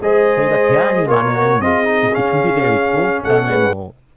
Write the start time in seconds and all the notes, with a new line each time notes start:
0.00 G#3 G#4 C5 D#5
1.06 A#3 F4 A#4 C#5
1.33 F#4
1.60 C4 F4 G#4 D#5
1.84 D#4
2.12 C#4 F5
3.22 A3 A4 F#5
3.47 G#3 B4